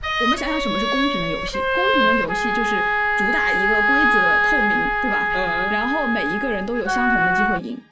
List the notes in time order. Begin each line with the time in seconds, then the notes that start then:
0.02 D#5
0.37 C#5
1.53 C5
2.28 G#4
6.85 F#4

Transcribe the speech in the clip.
我们想想什么是公平的游戏？公平的游戏就是主打一个规则透明，对吧？嗯，然后每一个人都有相同的机会赢。